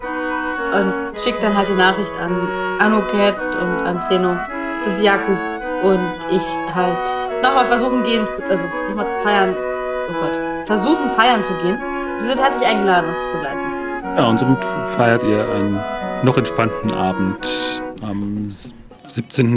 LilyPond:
<<
  \new Staff \with { instrumentName = "flute" } { \time 4/4 \tempo 4 = 107 b'4 cis''4 dis''4 cis''4~ | cis''4 dis''4 b'4 e''4~ | e''4 fis''2 gis''4 | fis''4 e''4 dis''4 cis''4 |
fis''8 e''8 dis''4 gis''4 fis''4 | gis''2 fis''4 gis''4~ | gis''4 fis''4 e''4 dis''4 | e''8 dis''8 cis''2 b'4 | }
  \new Staff \with { instrumentName = "oboe" } { \time 4/4 fis'2 b'2 | ais'4 b'4 fis'4 e'8 fis'8 | gis'4 cis''4 b'4. cis''8 | dis''4 cis''4 b'4 gis'4 |
cis''4 b'2 ais'4 | dis''4 cis''8 b'8 ais'4 dis''4 | cis''8 gis'8 ais'2 b'4~ | b'2 ais'4 fis'4 | }
  \new Staff \with { instrumentName = "clarinet" } { \time 4/4 dis'4 cis'4 gis'2 | fis'2 dis'8 cis'8 b4 | e'2 dis'4 e'4 | fis'2. e'8 dis'8 |
cis'16 fis'4.~ fis'16 e'4 fis'4~ | fis'4 f'4 fis'2 | f'4 cis'4 fis'2 | b4 gis'4 fis'8 e'8 dis'4 | }
  \new Staff \with { instrumentName = "bassoon" } { \time 4/4 b4 ais4 gis8 fis8 e4 | fis4 b,4 b8 a8 gis4 | cis'8 b8 a4 b4 e4 | b4 ais4 b4 cis'8 b8 |
ais4 b4 e4 dis'4 | b4 cis'4 dis'8 cis'8 b4 | cis'4 fis2 b8 ais8 | gis8 fis8 e4 fis4 b,4 | }
>>